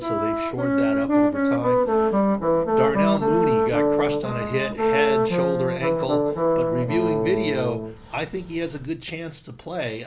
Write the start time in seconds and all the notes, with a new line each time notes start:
0.00 E4
0.56 C#4
1.07 D4
1.32 C#4
1.61 B3
1.85 A3
2.11 G3
2.40 E3
2.65 A3
2.93 G3
3.18 A3
3.70 D3
4.21 G#3
4.77 A3
5.29 F3
5.80 E3
6.06 D3
6.34 E3
6.85 A2